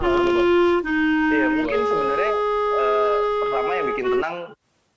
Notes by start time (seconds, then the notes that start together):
0.01 F4
0.82 D#4
1.69 G#4
4.01 F#4